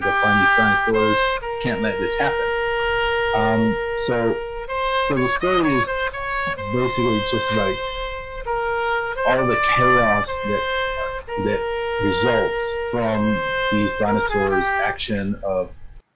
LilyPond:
\new Staff \with { instrumentName = "oboe" } { \time 4/4 \tempo 4 = 128 g'2 c''4 ais'4~ | ais'1~ | ais'2 c''4 cis''8 dis''8 | cis''8 c''8 cis''4 c''2~ |
c''2 ais'4. c''8 | d''2 c''2 | ais'1 | c''2 ais'8 gis'8 g'4 | }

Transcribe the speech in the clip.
go find these dinosaurs. You can't let this happen. Um, so, so the story is basically just like all the chaos that uh, that results from these dinosaurs' action of,